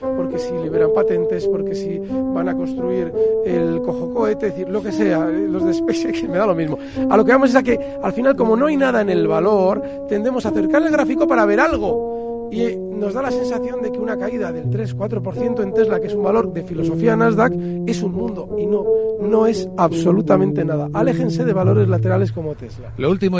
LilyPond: \new Staff \with { instrumentName = "tuba" } { \time 4/4 \tempo 4 = 86 c'8 b8 a4 g4 c'4 | b8 a8 b4 cis'4 dis'4 | e'4 cis'4 c'4 cis'4 | fis4 gis4 cis'4 dis'4 |
e'4 ais4 fis4 b4~ | b4 b,4 b8 a8 gis8 fis8 | e4 f4 fis8 gis8 a8 gis8 | fis8 e8 d4 e4 a,4 | }